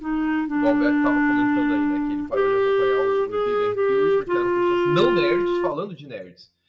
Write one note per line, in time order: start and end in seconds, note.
0.00 0.47 D#4
0.47 2.28 D4
2.33 3.28 G4
3.28 3.74 G#4
3.74 4.23 G4
4.26 5.72 F4